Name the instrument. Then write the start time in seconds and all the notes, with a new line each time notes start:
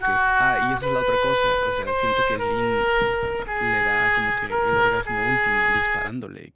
oboe
0.00 F#4
0.81 B4
1.86 C5
2.38 A#4
3.47 G#4
4.50 A#4
5.05 G#4